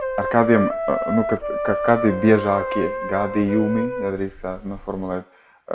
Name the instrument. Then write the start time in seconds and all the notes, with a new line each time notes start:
flute
0.00 C5
0.36 D5
0.69 E5
1.40 D5
2.08 C5
3.46 B4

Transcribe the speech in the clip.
ar kādiem, nu, kad, kādi biežākie gadījumi, ja drīkst tā noformulēt,